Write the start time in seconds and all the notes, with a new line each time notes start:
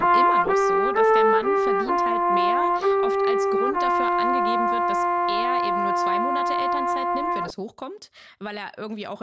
0.00 F4
0.48 G4
0.95 A4
1.42 G4
1.87 F4
2.81 G4
3.73 F4